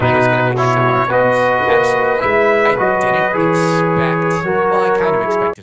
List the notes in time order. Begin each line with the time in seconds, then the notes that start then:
0.00 B2 D#4 F#4 B4
0.56 E4 C#5
1.07 B3 F#4 B4 D#5
1.67 A#3
2.19 G#3 E4 E5
2.77 F#3 F#4 D#5
3.32 E3 G#4 C#5
4.43 F#3 F#4 A#4
5.01 E4
5.25 G#4